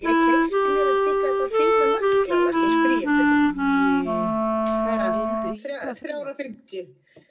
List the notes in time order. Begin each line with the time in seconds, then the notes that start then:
0.03 E4
0.49 G4
1.50 A4
2.00 G4
2.28 F4
2.50 E4
3.03 D4
3.53 C#4
4.04 A3